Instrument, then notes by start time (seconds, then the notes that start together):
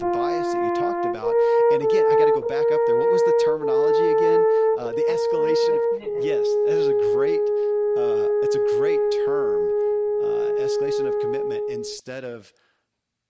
horn
0.00 F4
1.22 A#4
1.81 A4
2.42 A#4
3.60 A4
4.81 A#4
6.02 G#4